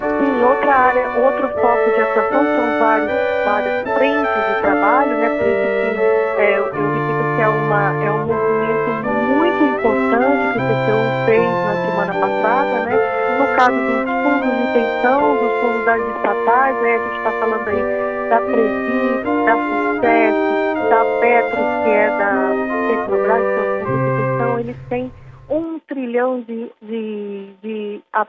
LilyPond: <<
  \new Staff \with { instrumentName = "trumpet" } { \time 4/4 \tempo 4 = 78 d''2 e''4 fis''4 | g''4 a''8 g''8 f''8 e''4.~ | e''8. d''2 c''4 d''16~ | d''8. e''8 f''8 g''4 a''4 g''16~ |
g''8. f''4 e''8 f''8 g''4 f''16~ | f''8. d''2.~ d''16 | dis''4 f''4 g''4 f''4~ | f''4 dis''4 d''4 c''4 | }
  \new Staff \with { instrumentName = "horn" } { \time 4/4 a'4 b'8 d''4 cis''8 d''4~ | d''4 e''4 d''4.~ d''16 cis''16~ | cis''8. a'2. g'16~ | g'4.~ g'16 c''2 b'16~ |
b'8. c''2.~ c''16~ | c''8. ais'2~ ais'16 d''4~ | d''8 c''8 ais'8 gis'8 g'4 c''4 | d''4 g'8 a'8 b'4 c''4 | }
  \new Staff \with { instrumentName = "trombone" } { \time 4/4 fis'2 a'2 | b'4 a'2 ais'8. a'16~ | a'16 g'8 f'2 e'4 d'16~ | d'8. c'8 d'8 e'4 f'8 e'8 d'16~ |
d'8. a'4 g'8 f'8 dis'4 f'16~ | f'2. g'4~ | g'4 f'4 dis'2 | d'4 dis'8 f'8 g'2 | }
  \new Staff \with { instrumentName = "tuba" } { \time 4/4 d'8 cis'8 b4 a4 d'4 | cis'8 b8 cis'4 d'4 g8. a16~ | a8. d2 a4 b16~ | b8. c'4 c4 f4 g16~ |
g8. a8 b8 c'4. ais8 a16~ | a8. ais2~ ais16 b4 | c'4 d'4 dis'4 a4 | b4 c'4 g4 c4 | }
>>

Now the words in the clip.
Sim, outra área, outro foco de atuação são vários, várias frentes de trabalho, né? Por isso que é, eu repito que é, uma, é um movimento muito importante que o TCU fez na semana passada, né? No caso dos fundos de pensão, dos fundos das estatais, né? A gente está falando aí da Previ, da FUNCEF, da Petros, que é da Petrobras, que é o fundo de pensão, eles têm um trilhão de, de, de,